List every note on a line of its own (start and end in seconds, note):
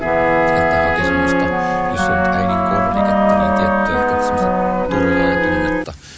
0.00 0.98 E3
0.00 0.99 B3
0.00 1.94 G#4
0.00 0.97 E5
0.97 1.95 F3
0.97 1.49 C#4
0.97 2.91 C#5
1.49 1.95 B3
1.94 2.92 F#3
1.94 3.89 A#3
1.94 2.43 F#4
2.47 2.95 E4
2.92 3.89 G3
2.92 4.88 D#4
2.92 3.39 D#5
3.39 3.87 C#5
3.91 4.38 G#3
3.91 4.88 B3
3.91 5.84 B4
4.38 4.86 F#3
4.88 5.84 F3
4.88 5.36 C#4
4.88 5.84 G#4
5.36 5.84 D#4